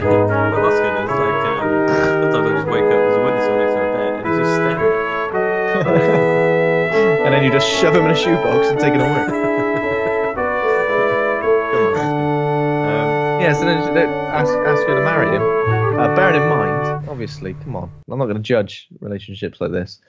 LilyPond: <<
  \new Staff \with { instrumentName = "trumpet" } { \time 4/4 \tempo 4 = 113 gis'8 ais'8 b'4 cis''4 ais'4~ | ais'4 gis'2. | b'4 cis''4 dis''4 e''4~ | e''2.~ e''8 g''8~ |
g''8 fis''4 e''2 d''8~ | d''4. cis''4 fis''4.~ | fis''2.~ fis''16 d''8.~ | d''4 cis''4 d''2 | }
  \new Staff \with { instrumentName = "horn" } { \time 4/4 dis'4 gis'4. ais'8 g'4~ | g'4 dis'2. | gis'4 a'2 gis'4~ | gis'4 a'2.~ |
a'4. gis'4 a'4 b'8~ | b'4. a'2~ a'8~ | a'2. b'4~ | b'8 a'16 g'16 a'2. | }
  \new Staff \with { instrumentName = "trombone" } { \time 4/4 b8 cis'8 dis'4 e'4 dis'4~ | dis'8. cis'16 b2. | e'2 fis'4 b4~ | b4 cis'8 d'8 e'8 cis'8 d'8 e'8 |
cis'8 d'4 e'2 fis'8~ | fis'8 e'2 d'4.~ | d'1 | e'4. fis'16 g'16 fis'2 | }
  \new Staff \with { instrumentName = "tuba" } { \time 4/4 gis,4 gis4 cis4 dis4~ | dis4 gis2. | e4 a4 fis4 e4~ | e4 a8 b8 cis'8 a8 b8 cis'8 |
a8 d'2 cis'4 b8 | a8 gis4 a4 d4.~ | d4. d'4 cis'8 b8 a8 | g8 e8 a8 a,8 d2 | }
>>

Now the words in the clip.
uh, well, Oscar does. Like um, sometimes I just wake up. There's a windowsill next to my bed, and he's just staring at me. Like- and then you just shove him in a shoebox and take him to work. Come on, Oscar. Um, yeah, so then she- they ask ask her to marry him. Uh, bearing in mind, obviously, come on, I'm not going to judge relationships like this,